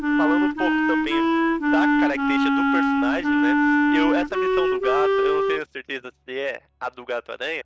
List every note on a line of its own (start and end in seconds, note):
0.00 0.53 D4
0.54 1.07 D#4
1.07 1.59 E4
1.59 2.12 D4
2.14 3.20 C#4
3.21 4.27 D4
4.30 4.79 F#4
4.79 5.59 G4